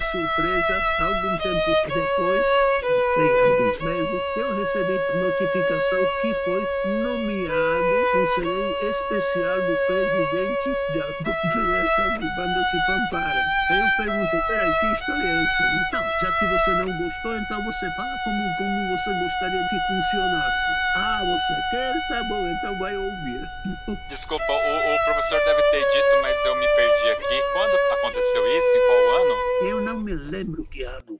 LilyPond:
\new Staff \with { instrumentName = "violin" } { \time 4/4 \tempo 4 = 64 e''4. dis''8 cis''4 b'4 | cis''1 | b'4 cis''2. | e''4 fis''4 g''4 e''4 |
fis''4 e''4 fis''2~ | fis''1~ | fis''2 e''4 d''8 cis''8 | d''4 cis''4 b'2 | }